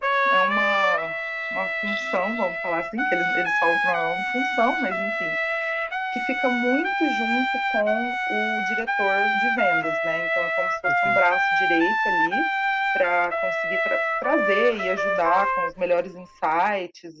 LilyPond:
\new Staff \with { instrumentName = "trumpet" } { \time 4/4 \tempo 4 = 122 cis''4 d''4 e''2~ | e''2 fis''4 gis''4 | fis''2 e''2 | fis''2 g''2 |
fis''2 g''4. f''8 | e''2 f''4 g''4 | a''4 g''4. f''8 e''4~ | e''4 d''4 e''8 d''8 c''4 | }